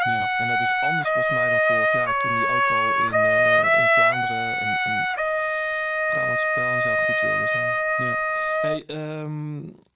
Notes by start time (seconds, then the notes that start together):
0.00 F#5
1.04 D#5
2.06 C#5
3.11 D#5
3.63 E5
4.12 F#5
5.16 D#5